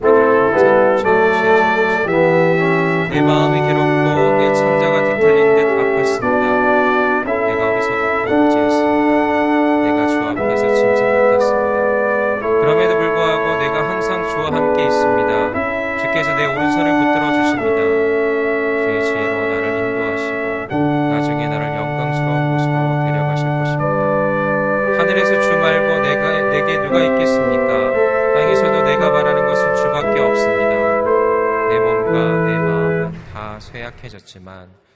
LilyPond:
<<
  \new Staff \with { instrumentName = "trumpet" } { \time 4/4 \tempo 4 = 58 a'4 d''4 e''4 fis''4 | e''2 d''4 e''4 | fis''2 e''4 d''4 | cis''2 b'4 e''4 |
fis''4 e''2. | fis''2. d''4~ | d''2 e''2 | d''4 e''4 c''4 b'4 | }
  \new Staff \with { instrumentName = "horn" } { \time 4/4 e'4 a'4 g'4 fis'4 | b'4 a'8 g'8 fis'4 a'4~ | a'2 b'2 | a'2 gis'4 a'4~ |
a'1~ | a'2. b'4~ | b'2 c''2~ | c''4 b'4. a'4 gis'8 | }
  \new Staff \with { instrumentName = "trombone" } { \time 4/4 c'8 b8 a4 b8 cis'8 d'4~ | d'4 cis'4 d'4 e'4 | d'2 b2 | e'2 d'4 e'4 |
d'4 cis'2. | d'1 | g'2. a'4~ | a'4 e'2. | }
  \new Staff \with { instrumentName = "tuba" } { \time 4/4 a8 g8 fis4 e4 d4 | g4 a4 b4 cis'4 | d'2 gis2 | a2 b4 cis'4 |
d'4 a2. | d2. g4~ | g2 c'8 b8 a8 g8 | fis4 gis4 a4 e4 | }
>>